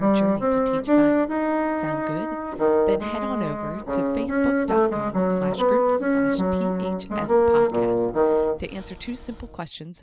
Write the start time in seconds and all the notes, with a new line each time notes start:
0.00 G3
0.39 C4
0.86 D4
1.28 D#4
2.58 D#3
2.99 G#3
3.86 C#3
4.27 C#4
4.67 A3
4.90 G#3
5.13 F#3
5.57 B3
5.99 C#4
6.37 F#3
7.10 G#3
7.27 A#3
7.70 A#2
8.13 D#3